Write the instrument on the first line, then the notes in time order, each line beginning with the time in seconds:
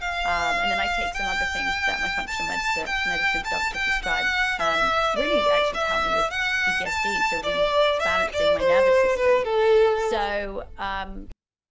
violin
0.00 F5
1.14 G5
2.26 A5
2.86 G5
3.44 A5
3.73 G5
4.02 F#5
4.58 E5
5.15 D5
5.74 E5
6.30 F#5
6.85 A5
7.43 D5
7.99 E5
8.33 D5
8.59 C5
9.16 B4
9.44 A4